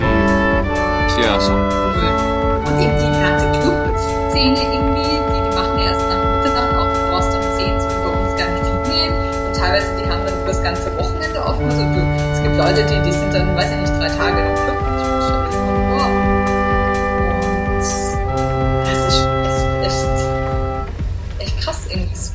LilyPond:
<<
  \new Staff \with { instrumentName = "oboe" } { \time 4/4 \tempo 4 = 92 a'4 d''4 e''2 | fis''2 e''2~ | e''1~ | e''1~ |
e''4.~ e''16 fis''2~ fis''16~ | fis''4.~ fis''16 d''4 e''4 d''16~ | d''1 | e''1 | }
  \new Staff \with { instrumentName = "saxophone" } { \time 4/4 e'4 a'4 b'4 a'4~ | a'1~ | a'1~ | a'1~ |
a'1~ | a'4.~ a'16 g'2~ g'16~ | g'1~ | g'1 | }
  \new Staff \with { instrumentName = "horn" } { \time 4/4 cis'4 d'2 cis'4 | d'2 cis'2~ | cis'1~ | cis'1~ |
cis'4.~ cis'16 d'2~ d'16~ | d'2~ d'8. c'4 b16~ | b1 | c'1 | }
  \new Staff \with { instrumentName = "double bass" } { \time 4/4 g4 fis4 g4 a4 | d2 a2~ | a1~ | a1~ |
a4.~ a16 d2~ d16~ | d4.~ d16 b4 c'4 g16~ | g1 | c1 | }
>>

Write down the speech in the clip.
Tja, Schon cool. Und eben die ganze Clubszene irgendwie, die, die machen erst nach Mitternacht auf, du brauchst um 10 zu bei uns gar nicht hingehen. Und teilweise, die haben dann über das ganze Wochenende offen. Also du, es gibt Leute, die, die sind dann, weiß ich nicht, drei Tage in einem Club. Ich meine, stell dir das mal vor. Und das ist echt, echt, echt krass irgendwie so.